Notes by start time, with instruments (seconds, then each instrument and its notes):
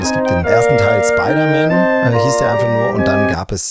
0.00 tuba C4, trombone D#4, horn C5, trumpet G#5
0.24 trumpet G5
0.42 tuba A#3, trombone A#4, horn D5, trumpet F5
1.25 tuba D#4, horn D#5, trumpet G5
1.69 tuba C4, trombone C5, trumpet A5
2.10 tuba A#3, trombone F4, horn D5, trumpet A#5
2.52 tuba G3, trombone G4
2.94 tuba C4, horn D#5, trumpet G#5